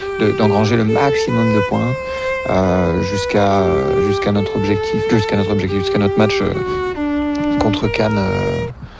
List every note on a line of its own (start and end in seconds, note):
0.00 0.87 G4
0.87 1.27 A4
1.27 1.71 B4
1.72 2.59 C5
2.62 3.48 B4
3.48 4.34 G4
4.34 5.65 A4
5.67 6.53 G4
6.53 6.94 F#4
6.94 7.81 D4
7.81 8.68 A#4